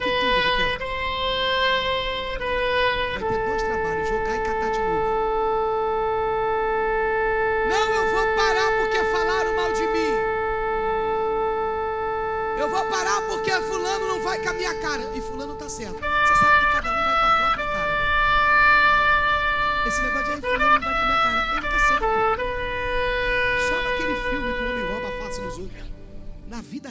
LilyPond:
\new Staff \with { instrumentName = "oboe" } { \time 4/4 \tempo 4 = 75 b'4 c''2 b'4 | a'1~ | a'1~ | a'1~ |
a'1 | d''4 e''4 d''2~ | d''4. b'16 d''16 e''4 d''8 a'8 | b'1 | }